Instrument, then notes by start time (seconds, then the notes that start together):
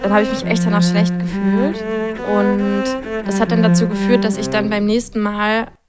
cello
0.00 C4
0.42 F3
1.32 G3
1.72 A3
2.18 B3
2.59 C4
3.04 A3
3.24 G3
3.46 F3
3.89 G3
4.32 C3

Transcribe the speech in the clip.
dann habe ich mich echt danach schlecht gefühlt. Und das hat dann dazu geführt, dass ich dann beim nächsten Mal